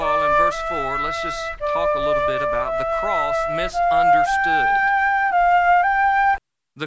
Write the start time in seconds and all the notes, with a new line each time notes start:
0.00 D5
0.50 E5
1.59 D5
2.64 E5
3.72 F5
4.26 G5
5.32 F5
5.82 G5